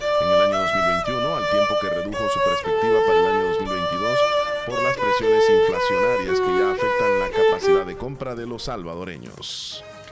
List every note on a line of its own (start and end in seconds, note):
0.00 0.52 D5
0.52 1.04 E5
1.04 2.08 D5
2.12 2.63 C#5
2.63 3.65 A4
3.65 4.70 D5
4.70 4.96 C#5
4.97 5.21 B4
5.21 5.73 A4
5.73 6.25 B4
6.27 6.77 F#4
6.77 7.29 B4
7.33 7.59 A4
7.62 7.88 G4